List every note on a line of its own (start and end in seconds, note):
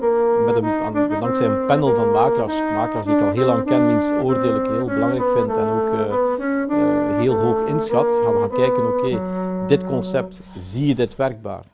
0.00 0.61 A#3
0.61 0.91 D#4
0.93 1.09 D4
1.09 1.22 D#4
1.22 1.83 C4
1.84 2.45 A#3
2.46 3.05 D#4
3.05 3.35 D4
3.35 3.64 C4
3.64 4.25 D4
4.27 4.85 C4
4.85 5.16 C#4
5.17 5.47 B3
5.47 6.07 A3
6.09 6.37 B3
6.37 6.67 C#4
6.67 7.27 D4
7.27 7.88 A3
7.88 8.49 A#3
8.49 9.10 B3
9.10 10.31 F#3